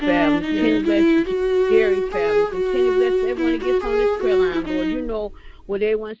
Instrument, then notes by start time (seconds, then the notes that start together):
viola
0.00 D4
0.41 D#4
0.84 E4
1.25 F#4
2.11 G#4
2.51 F#4
3.37 E4
3.60 F#4
3.80 G#4
4.19 F#4
4.52 E4
4.65 D#4